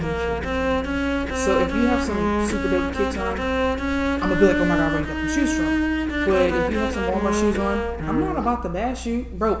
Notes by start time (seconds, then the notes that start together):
0.00 A#3
0.43 C4
0.84 C#4
1.29 C4
1.69 C#4
2.07 G#3
2.51 C#4
2.93 C4
3.15 A#3
3.37 C4
3.78 C#4
4.19 D4
5.04 D#4
6.10 D4
6.31 C4
6.49 B3
6.74 C4
6.93 A#3
7.12 G#3
7.57 A#3
8.00 D#3